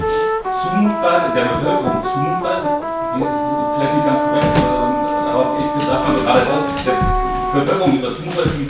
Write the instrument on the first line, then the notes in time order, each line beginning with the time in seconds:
trombone
0.00 A4
0.44 F#4
0.84 E4
1.63 D4
1.83 E4
2.03 F#4
2.42 E4
2.61 D4
2.80 E4
3.22 D4
6.46 C#4
6.86 F#4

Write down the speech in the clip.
zumutbar, der Bevölkerung zumutbar ist, vielleicht nicht ganz korrekt, äh, aber ich sage mal so gerade raus, der Bevölkerung über zumutbar ist,